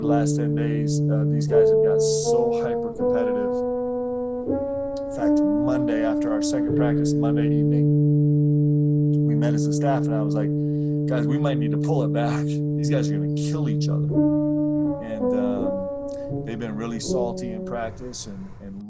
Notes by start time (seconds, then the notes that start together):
0.00 D3
1.49 A3
2.23 A#3
2.98 B3
4.48 C#4
5.19 D4
6.69 D3
14.12 D4
14.84 C#4
15.19 B3
15.60 C#4
16.29 C#3
17.07 F#3